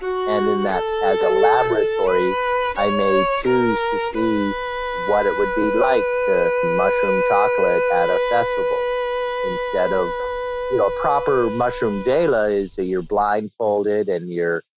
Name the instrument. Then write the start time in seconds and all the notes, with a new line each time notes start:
violin
0.00 F#4
0.71 A4
2.07 B4
2.75 C#5
3.45 A#4
4.14 B4